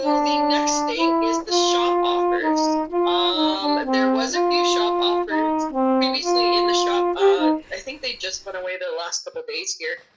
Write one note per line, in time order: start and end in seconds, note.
0.00 0.94 D4
0.94 1.42 E4
1.46 2.39 F4
2.39 2.87 D#4
2.88 3.33 F4
3.33 3.56 D#4
3.59 3.83 D4
3.83 4.30 C4
4.30 5.25 F4
5.26 5.71 D#4
5.71 6.18 C4
6.20 7.16 F4
7.17 7.36 G4
7.36 7.60 D#4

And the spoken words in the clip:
the next thing is the shop offers. Um, there was a few shop offers previously in the shop. Uh, I think they just went away the last couple of days here.